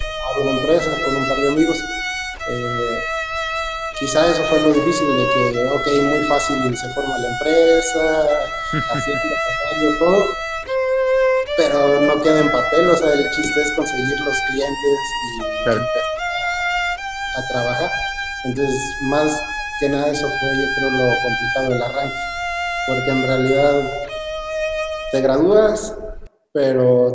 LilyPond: \new Staff \with { instrumentName = "violin" } { \time 4/4 \tempo 4 = 76 dis''4 e''4 fis''4 e''4~ | e''4 dis''4 cis''4 e''4~ | e''8 fis''2 e''4.~ | e''4. c''4 d''4 e''8~ |
e''8 fis''4 g''4 ais''4 dis''8~ | dis''8 f''4 g''2 gis''8~ | gis''4. g''2 f''8~ | f''2~ f''8 dis''4. | }